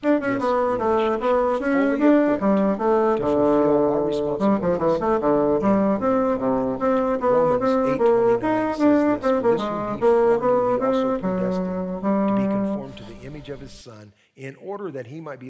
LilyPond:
\new Staff \with { instrumentName = "bassoon" } { \time 4/4 \tempo 4 = 150 d'8 cis'8 b4 a4 b4 | cis'4 d'4 g4 a4 | d2. g8 f8 | e8 a8 d4 g4 c'4 |
c4 c'4 b4 c'4 | ais4 dis'4 d'4 c'8 ais8 | gis4 ais4 b4 c'4 | fis2 g2 | }